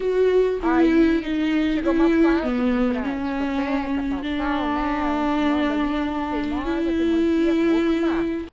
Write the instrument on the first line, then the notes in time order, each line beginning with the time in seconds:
viola
0.00 F#4
0.62 E4
1.22 D#4
1.83 E4
2.42 B3
3.03 C#4
4.22 D4
6.65 E4